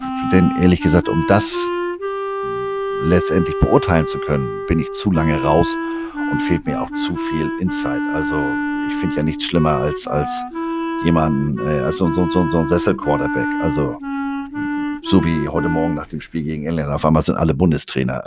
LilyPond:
\new Staff \with { instrumentName = "clarinet" } { \time 4/4 \tempo 4 = 120 c'4. d'8 e'4 f'4 | g'1~ | g'2~ g'16 e'4.~ e'16~ | e'16 d'4 c'8 d'8 e'4 d'8.~ |
d'2. fis'4 | b4 e'2 fis'4 | e'2 d'2 | cis'4 d'4 e'4 d'4 | }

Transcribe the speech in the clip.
Denn ehrlich gesagt, um das letztendlich beurteilen zu können, bin ich zu lange raus und fehlt mir auch zu viel Insight. Also ich finde ja nichts schlimmer als, als jemanden, äh, als so, so, so, so ein Sessel-Quarterback. Also so wie heute Morgen nach dem Spiel gegen England. Auf einmal sind alle Bundestrainer.